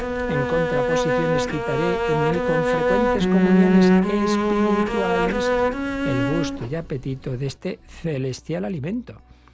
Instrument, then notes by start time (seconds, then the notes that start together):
cello
0.00 B3
1.50 A#3
2.34 B3
3.20 F#3
4.03 G#3
4.87 A#3
5.31 B3
5.72 C#4